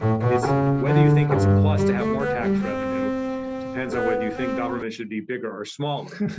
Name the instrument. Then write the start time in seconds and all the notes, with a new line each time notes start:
double bass
0.00 A2
0.21 B2
0.45 C#3
0.87 D3
1.32 G2
1.76 G3
1.98 A3
2.20 B3
2.41 G3
2.61 C4
3.94 B3
4.35 C4